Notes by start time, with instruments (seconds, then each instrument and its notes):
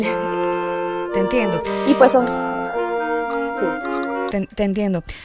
0.00 bassoon F3, clarinet F4 C5, saxophone A4
1.08 bassoon A#3, saxophone A#4, clarinet D5
1.35 bassoon A3
1.61 bassoon G3, clarinet G4 D#5
2.16 bassoon F3, clarinet C4 F5, saxophone A4
2.71 bassoon A#3, clarinet F4, saxophone A#4
2.96 clarinet D#4
3.26 clarinet C#4
3.53 bassoon C4, clarinet D#4
3.78 bassoon C#4, clarinet F4, saxophone G#4
4.04 saxophone A#4
4.11 clarinet F#4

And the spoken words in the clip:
Te entiendo. Y pues, sí. Te, entiendo.